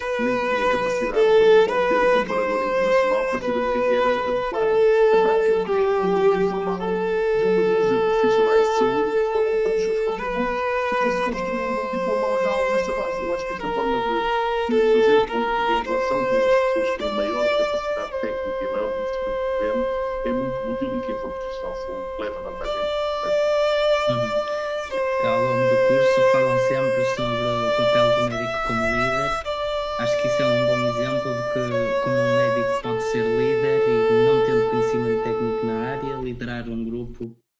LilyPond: \new Staff \with { instrumentName = "violin" } { \time 4/4 \tempo 4 = 53 b'4 a'8 b'8 c''4 b'4 | a'4 g'4 a'2~ | a'4 b'4 c''2 | ais'4 a'8 ais'8 c''4 d''4 |
c''1 | d''2 c''2 | d''4 e''4 d''2 | cis''4 a'2. | }